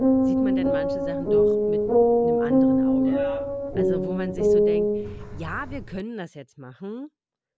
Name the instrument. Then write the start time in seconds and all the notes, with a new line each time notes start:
tuba
0.00 C4
0.63 C#4
1.25 G#3
1.88 A#3
2.49 C4
3.11 C#4
3.75 F#3
4.38 G#3